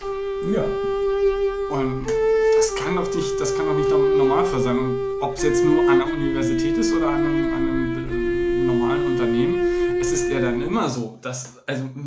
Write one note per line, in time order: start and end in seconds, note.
0.01 2.03 G4
2.04 2.68 A4
2.68 5.37 G4
5.38 6.05 F4
6.05 8.07 E4
8.08 10.78 F4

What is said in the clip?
Ja. Und das kann doch nicht, das kann doch nicht Normalfall sein. Und ob es jetzt nur an der Universität ist oder an einem, an einem äh, normalen Unternehmen, es ist ja dann immer so, dass, also